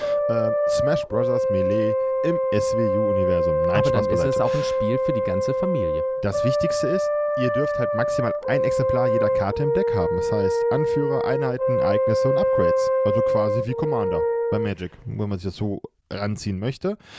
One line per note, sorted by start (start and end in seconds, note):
0.00 1.05 D5
1.10 6.31 C5
6.31 8.42 D5
8.43 9.48 C5
9.49 11.57 A#4
11.57 13.68 C5
13.68 14.73 A#4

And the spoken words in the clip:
äh, Smash Bros. Melee im SWU-Universum. Nein, Aber Spaß dann ist es auch ein Spiel für die ganze Familie. Das Wichtigste ist, ihr dürft halt maximal ein Exemplar jeder Karte im Deck haben. Das heißt Anführer, Einheiten, Ereignisse und Upgrades. Also quasi wie Commander bei Magic, wenn man sich das so ranziehen möchte.